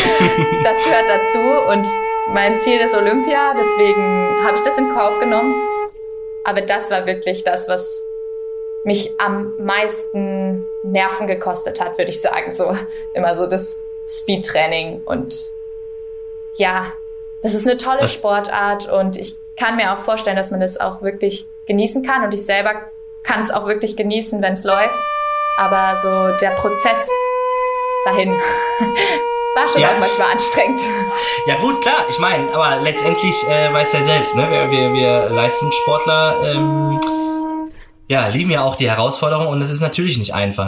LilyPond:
\new Staff \with { instrumentName = "saxophone" } { \time 4/4 \tempo 4 = 51 a'2. gis'4~ | gis'4 a'2.~ | a'1~ | a'1~ |
a'1~ | a'4 d''4. cis''8 b'4 | ais'1 | gis'2 ais'4 dis'4 | }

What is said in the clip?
das gehört dazu. Und mein Ziel ist Olympia, deswegen habe ich das in Kauf genommen. Aber das war wirklich das, was mich am meisten Nerven gekostet hat, würde ich sagen. So immer so das Speedtraining. Und ja, das ist eine tolle Was- Sportart und ich kann mir auch vorstellen, dass man das auch wirklich genießen kann. Und ich selber kann es auch wirklich genießen, wenn es läuft. Aber so der Prozess dahin war schon Ja. auch manchmal anstrengend. Ja gut, klar, ich meine, aber letztendlich äh, weiß er selbst, ne? Wir, wir, wir Leistungssportler ähm, ja, lieben ja auch die Herausforderung und es ist natürlich nicht einfach.